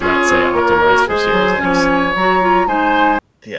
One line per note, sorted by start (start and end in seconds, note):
0.00 0.26 C#4
0.00 0.81 F4
0.00 0.52 G#4
0.00 1.05 C#5
0.26 0.52 C4
0.52 1.06 A#3
0.52 1.09 A#4
0.84 1.06 F#4
1.06 1.32 G#3
1.06 1.56 G#4
1.06 1.62 C5
1.06 2.13 G#5
1.32 1.58 F#3
1.56 2.15 F3
1.56 2.10 C#4
1.63 2.67 C#5
2.15 2.67 F#3
2.15 2.41 F#4
2.15 2.67 A#5
2.41 2.67 F4
2.67 3.19 G#3
2.67 3.19 D#4
2.67 3.19 C5
2.67 3.19 G#5